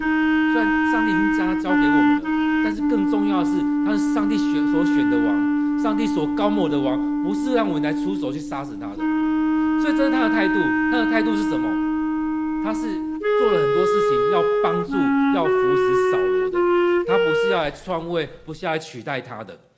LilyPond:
\new Staff \with { instrumentName = "clarinet" } { \time 4/4 \tempo 4 = 109 dis'2. d'4 | dis'4 d'2.~ | d'1~ | d'1~ |
d'16 dis'2.~ dis'8.~ | dis'1 | gis'2. cis'4 | fis'2 f'4 ais'4 | }